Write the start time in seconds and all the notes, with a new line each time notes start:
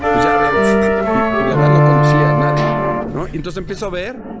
0.00 D4 A4 D5 F5
0.52 G3 A#4 E5
1.04 A3 A4 C#5
1.32 G4
1.51 D3 F4 A4
1.57 D5